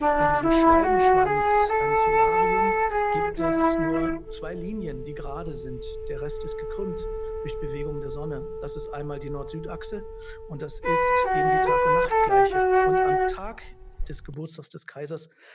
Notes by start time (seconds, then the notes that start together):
0.00 D4
0.43 E4
0.83 F#4
1.25 G#4
1.68 A4
2.90 G#4
3.36 E4
4.18 A4
10.84 B4
11.24 F#4
11.65 B4
12.09 A4
12.28 G4
12.50 F#4